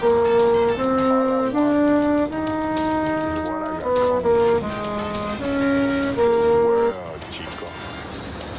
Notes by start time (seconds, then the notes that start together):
0.00 A#3
0.76 C4
1.52 D4
2.29 D#4
3.82 B3
4.22 A#3
4.60 G#3
5.38 C#4
6.15 A#3